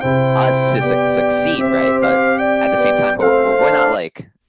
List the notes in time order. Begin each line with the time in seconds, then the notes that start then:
0.00 C3 E4 C5 G5
0.80 B3 G4 D5
1.57 C4 C5 E5
2.01 F5
2.38 D5 G5
2.76 B3
3.16 A3 C4 C5 F5
3.58 D4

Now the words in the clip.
us to su- succeed, right? But at the same time, we're, we're not like